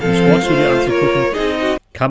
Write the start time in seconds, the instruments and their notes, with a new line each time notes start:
0.00 cello F3, viola C4, violin A4 F5
0.42 cello A3, viola F4, violin C5
0.87 cello A#3, violin A#4 C#5
1.32 cello C4, viola D#4, violin G#4 D#5
1.61 violin F#4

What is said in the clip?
im Sportstudio anzugucken, kann